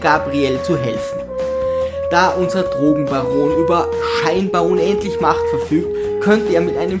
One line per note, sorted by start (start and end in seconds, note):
0.00 1.26 C#5
1.27 1.90 C5
1.90 3.16 C#5
3.16 3.77 B4
3.77 4.40 A#4
4.43 5.04 G#4
5.04 5.68 A#4
5.69 6.93 G#4